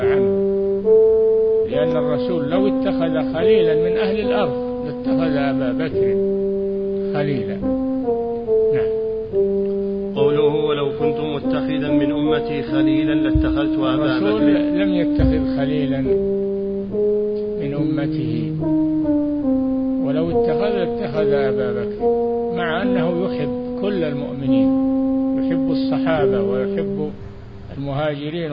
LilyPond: \new Staff \with { instrumentName = "tuba" } { \time 4/4 \tempo 4 = 71 g4 a4 b4 c'4 | a4 b4 c'4 g4~ | g4 c'8 ais8 a4 g4 | a4 ais8 c'8 d'8 ais8 dis'4~ |
dis'4 d'4 c'4 g4 | gis4 dis4 dis'8 d'8 c'4 | ais4 gis4 ais4 b4~ | b4 c'2 g4 | }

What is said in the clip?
عنه لأن الرسول لو اتخذ خليلا من أهل الأرض لاتخذ أبا بكر خليلا. نعم. قوله ولو كنت متخذا من أمتي خليلا لاتخذت أبا بكر. الرسول لم يتخذ خليلا من أمته ولو اتخذ اتخذ أبا بكر. مع أنه يحب كل المؤمنين يحب الصحابة ويحب المهاجرين